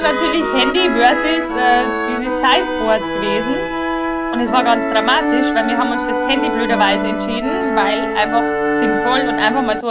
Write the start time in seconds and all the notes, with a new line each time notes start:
0.00 G#3 G#4 B4 D#5
0.36 F#4 A#4
0.72 C#4 E4 G#4 E5
1.08 B3
1.48 A3 C#5 F#5
2.20 B3 D#4 B4
2.97 E3 E4 G#5
3.70 E4
4.43 C#4 A4 E5
5.17 D4 F#5
5.58 C#4
5.91 B3 B4
6.33 A3
6.67 G3 E5
7.40 A3 C#4 A4
8.15 D3 D4 F#5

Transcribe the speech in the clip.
natürlich Handy versus äh, dieses Sideboard gewesen. Und es war ganz dramatisch, weil wir haben uns fürs Handy blöderweise entschieden, weil einfach sinnvoll und einfach mal so